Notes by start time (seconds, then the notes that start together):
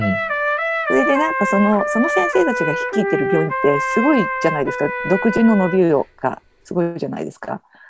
0.00 E5
0.29 D5
0.57 E5
0.86 D5
1.14 C5
1.78 D5
2.33 B4
2.92 G4
3.49 C5
4.65 B4